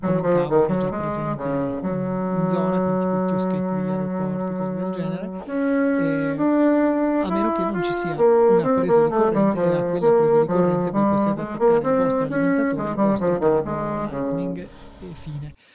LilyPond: \new Staff \with { instrumentName = "bassoon" } { \time 4/4 \tempo 4 = 132 fis8 f8 dis8 fis8 gis4 cis4 | fis1~ | fis1 | cis'2 d'2 |
e'4 f'4 ais4 c'8 ais8 | a8 g8 f4 ais4 f4 | g4 gis8 ais8 c'4 cis'4 | gis8 g8 f8 dis8 gis4 cis4 | }